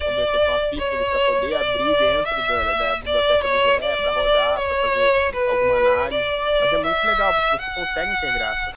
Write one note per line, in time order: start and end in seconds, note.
0.00 0.76 D5
0.78 1.51 C#5
1.51 2.25 D5
2.25 3.01 E5
3.06 3.41 D5
3.41 3.79 C#5
3.81 4.56 D5
4.56 5.32 C#5
5.33 6.09 B4
6.10 6.83 D5
6.83 7.58 E5
7.58 8.72 F#5